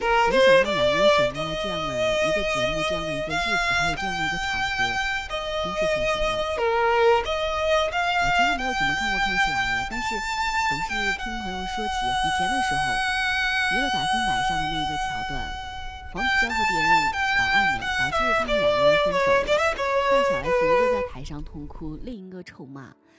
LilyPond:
\new Staff \with { instrumentName = "violin" } { \time 4/4 \tempo 4 = 91 ais'8 c''8 d''4 dis''2~ | dis''4 f''4 g''2 | dis''2 ais'4 dis''4 | f''4 g''2 a''4~ |
a''8 g''8 fis''2.~ | fis''1~ | fis''8 g''8 a''4 g''4 fis''8 e''8 | d''4 cis''8 d''16 e''16 cis''4 b'4 | }